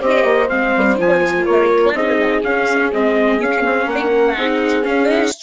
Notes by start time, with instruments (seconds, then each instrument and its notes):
0.00 bassoon C4, viola G4, horn C5, trumpet D#5
0.24 bassoon A#3
0.47 bassoon G#3, viola C4, trumpet F5
0.76 bassoon G3
0.97 bassoon F3, viola F4, trumpet G#5
1.44 bassoon A#3, horn A#4, trumpet C#5
1.93 bassoon C4, viola D#4, horn G#4, trumpet D#5
2.43 bassoon C#4, viola C#4, trumpet F5
2.92 bassoon G#3, viola C4, trumpet D#5
3.39 viola C#4, bassoon C#4, trumpet F5
3.65 bassoon C4
3.86 bassoon A#3, horn A#4, trumpet F#5
4.37 bassoon C4, viola D#4, horn G#4
4.82 viola C#4, bassoon C#4, trumpet F5
5.08 viola D#4, trumpet F#5